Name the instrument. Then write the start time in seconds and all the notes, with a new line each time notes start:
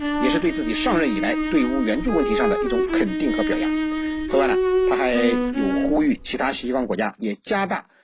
viola
0.00 D4
0.47 D#4
2.08 G#4
2.66 F#4
2.89 E4
3.06 D#4
4.28 F#4
5.13 B3
5.53 C#4